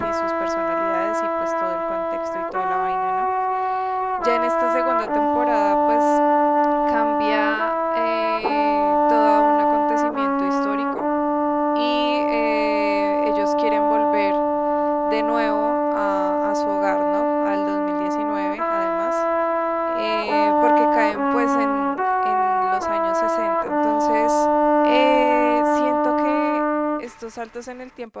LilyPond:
\new Staff \with { instrumentName = "trombone" } { \time 4/4 \tempo 4 = 71 e'2. fis'4~ | fis'4 e'4 d'2~ | d'4 e'4 d'2 | cis'4 d'2.~ |
d'1~ | d'2 e'2 | d'4 cis'4 fis'4 e'4 | d'1 | }